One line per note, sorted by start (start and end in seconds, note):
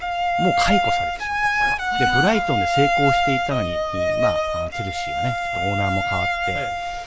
0.00 1.18 F5
1.19 1.78 G#5
1.78 2.33 F#5
2.33 3.50 F5
3.50 4.67 D#5
4.71 7.06 F5